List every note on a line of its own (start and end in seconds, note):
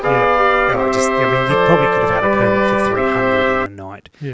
0.00 0.71 B3
0.00 0.37 G#4
0.00 0.76 D5
0.00 0.77 F5
0.37 1.47 G4
0.71 1.44 C4
0.78 2.21 C5
0.78 1.49 E5
1.47 2.20 F3
1.47 2.21 A4
1.47 2.96 D5
2.21 2.94 G3
2.21 3.66 G4
2.21 2.95 B4
2.95 3.66 C4
2.95 3.66 C5
2.95 3.66 E5